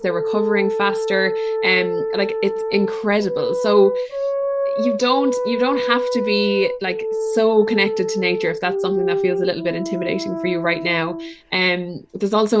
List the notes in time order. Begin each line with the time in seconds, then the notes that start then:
0.00 A4
3.18 B4
4.09 C#5
5.00 B4
6.83 A4
8.64 G4
9.54 E4